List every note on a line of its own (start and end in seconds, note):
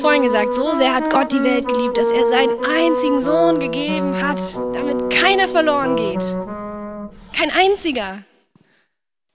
0.00 0.64 B3
0.64 0.96 E4
0.97 1.28 D#4
1.28 1.61 C#4
1.64 1.92 B3
1.92 2.57 A#3
2.57 3.21 B3
3.21 3.86 E3
3.86 4.51 F#3
4.52 5.80 B2
5.80 6.13 E3
6.13 6.45 F#3
6.45 7.09 G#3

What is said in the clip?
vorhin gesagt, so sehr hat Gott die Welt geliebt, dass er seinen einzigen Sohn gegeben hat, damit keiner verloren geht. Kein einziger.